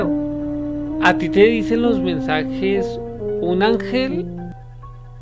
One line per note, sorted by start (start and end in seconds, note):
0.00 0.89 D4
0.89 1.80 D#4
1.83 2.74 C4
2.74 3.18 A#3
3.18 3.63 G#3
3.63 4.08 G3
4.08 4.52 F3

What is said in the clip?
¿a ti te dicen los mensajes un ángel?